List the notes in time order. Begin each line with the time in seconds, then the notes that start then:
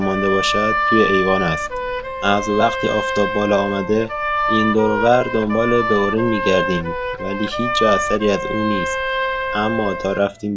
0.00 D5
1.69 B4
2.02 C5
4.08 D5
4.77 A#4
5.11 C5
5.49 D5
6.16 C5
6.83 B4
7.18 C5
7.51 D5
8.19 C5